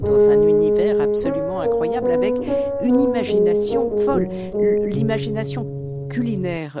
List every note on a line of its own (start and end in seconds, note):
0.01 1.23 G#3
1.23 1.62 C#4
1.62 2.02 A#3
2.02 2.43 B3
2.47 2.87 C#4
2.87 3.27 B3
3.27 3.68 G#3
3.70 3.89 A#3
3.89 4.10 G#3
4.13 4.52 F#3
4.52 4.93 G#3
4.93 6.58 C#3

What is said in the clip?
dans un univers absolument incroyable avec une imagination folle l'imagination culinaire